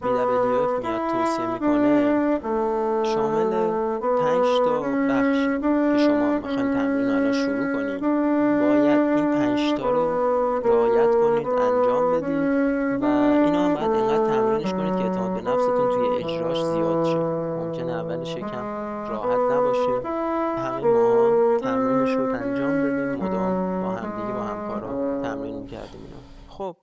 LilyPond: \new Staff \with { instrumentName = "bassoon" } { \time 4/4 \tempo 4 = 75 b4 e'4 d'4 a4~ | a4 b4 cis'4 d'4 | cis'2 d'2~ | d'16 b4 ais4 b4 cis'8.~ |
cis'16 d'4 a4 fis4 b8.~ | b16 e2~ e8. gis4 | b4 e'4 ais4 c'4 | cis'4 fis4 gis4 cis4 | }